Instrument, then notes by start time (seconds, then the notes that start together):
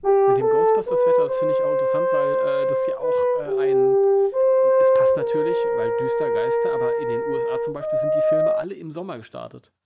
horn
0.03 G4
0.40 A4
0.86 B4
1.28 C5
3.00 B4
3.46 G4
4.32 C5
5.18 A#4
7.79 D#5